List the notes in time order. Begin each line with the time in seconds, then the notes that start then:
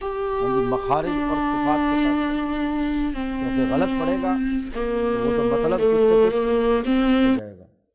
0.00 G4
1.05 D4
3.13 C4
4.75 A#3
5.78 A3
6.31 A#3
6.85 C4